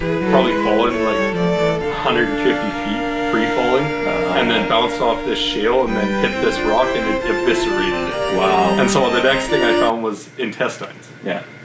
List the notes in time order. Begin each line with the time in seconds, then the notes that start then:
0.00 E3 E4 G#4 B4
0.20 F#3 A4
0.43 G#3 B4
0.89 A3 A4 C#5
1.16 G3
1.32 F3 A3 D5
1.58 E3
1.80 D3 D4 F5
2.25 D4
2.71 A#3 A#4
5.85 G3 B4 G5
6.30 C4 E4 C5
6.54 D4 F4
6.75 E4 G4
6.97 C4 E4
7.20 F4 A5
7.43 E4
7.68 D4 D5
7.90 C4
8.10 A#3 G4 A#5
8.35 A3
8.57 G3 D#5
9.01 C4 A#4 A5
9.23 A#5
9.30 C5
9.47 D4 F4 D5